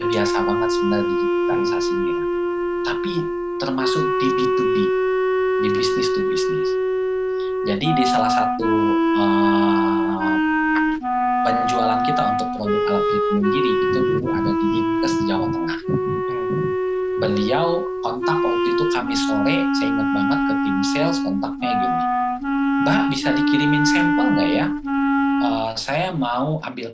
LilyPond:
\new Staff \with { instrumentName = "clarinet" } { \time 4/4 \tempo 4 = 75 f'1~ | f'8. fis'2.~ fis'16~ | fis'4.~ fis'16 b4 e'4~ e'16~ | e'8. dis'4 b2 gis'16~ |
gis'8. fis'4 e'2 fis'16~ | fis'2~ fis'8. f'4 cis'16~ | cis'2. b4 | cis'4 d'2 cis'4 | }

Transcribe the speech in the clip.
biasa banget sebenarnya digitalisasinya ya. Tapi termasuk di B2B, di business to business. Jadi di salah satu eh, penjualan kita untuk produk alat pelindung diri itu dulu ada di Dinkes di Jawa Tengah. Hmm. Beliau kontak waktu itu kami sore, saya ingat banget ke tim sales kontaknya gini, Mbak bisa dikirimin sampel nggak ya? Eh, saya mau ambil